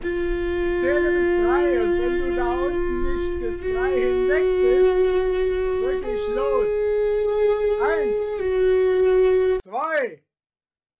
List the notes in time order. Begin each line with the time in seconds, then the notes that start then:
0.03 F4
3.62 F#4
6.02 G#4
8.39 F#4